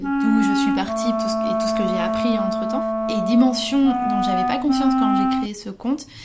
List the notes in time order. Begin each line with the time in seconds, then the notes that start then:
0.00 C#4
0.83 A3
3.81 B3
4.64 C4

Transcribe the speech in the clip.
d'où je suis partie et tout ce que j'ai appris entre temps et dimension dont j'avais pas confiance quand j'ai créé ce compte,